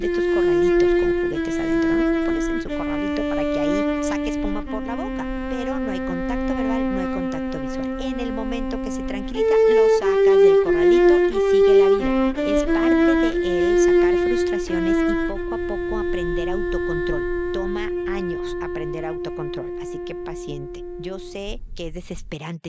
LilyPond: \new Staff \with { instrumentName = "viola" } { \time 4/4 \tempo 4 = 90 f'2 e'2 | d'2. c'4~ | c'1~ | c'2 a'4 g'4 |
f'4 g'4 c'8 d'8 e'4 | f'2 e'4 f'4~ | f'1~ | f'1 | }